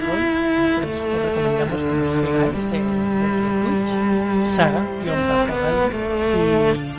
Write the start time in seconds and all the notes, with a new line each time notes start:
0.00 E4
0.82 A3
1.70 D3
2.52 G3
5.06 C4
5.48 B3
5.91 A3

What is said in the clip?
rol, pues os recomendamos que nos sigáis en- dentro de Twitch, saga-galdi, y